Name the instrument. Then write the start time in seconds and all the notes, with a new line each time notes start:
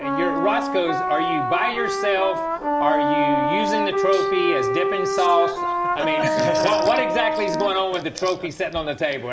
trombone
0.00 C#4
0.86 F#4
1.75 G4
2.17 E4
2.61 D4
3.91 G4
5.55 F4
5.99 D#4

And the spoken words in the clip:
Your Roscoe's, are you by yourself, Are you using the trophy as dipping sauce? I mean, what, what exactly is going on with the trophy sitting on the table?